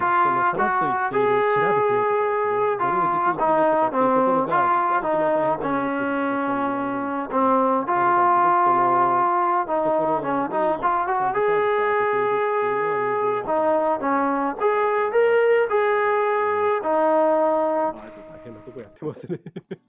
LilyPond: \new Staff \with { instrumentName = "trombone" } { \time 4/4 \tempo 4 = 107 f'4 fis'4 gis'2~ | gis'4 f'4 dis'4 c'4 | f'4 dis'4 cis'2~ | cis'4 c'4 f'2~ |
f'4~ f'16 dis'4 cis'8 dis'8 f'8 fis'16~ | fis'16 gis'2.~ gis'8. | dis'4 cis'4 gis'4 ais'4 | gis'2 dis'2 | }